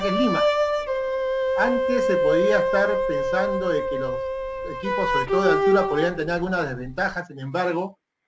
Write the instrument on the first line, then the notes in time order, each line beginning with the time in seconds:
violin
0.00 D5
0.86 C5
4.83 B4
5.27 G4